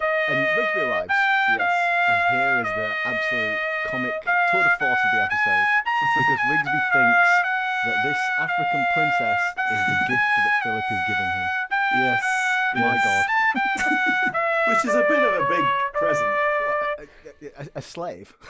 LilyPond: \new Staff \with { instrumentName = "trumpet" } { \time 4/4 \tempo 4 = 113 dis''2 g''4 f''4~ | f''4 dis''2. | f''4 fis''4 gis''4 ais''4 | gis''8 fis''8 f''4 fis''2 |
f''2 fis''4 gis''4 | fis''2 g''4 fis''4 | g''4 a''8 g''8 fis''4 e''4 | d''4 cis''4 d''2 | }